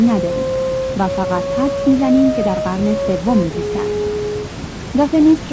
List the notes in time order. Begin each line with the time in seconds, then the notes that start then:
0.00 C5
0.99 C#5
1.97 D#5
2.73 C#5
3.24 C5
3.51 G#4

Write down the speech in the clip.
نداریم و فقط حد می‌زنیم که در قرن سوم میزیستند دافنیس